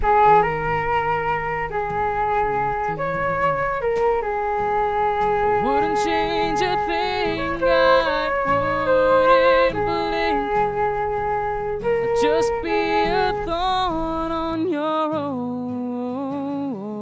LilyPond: \new Staff \with { instrumentName = "flute" } { \time 4/4 \tempo 4 = 142 gis'4 ais'2. | gis'2. cis''4~ | cis''4 ais'4 gis'2~ | gis'1~ |
gis'4. cis''8 c''4 cis''4~ | cis''4 c''2 gis'4~ | gis'1 | ais'2 gis'2 | }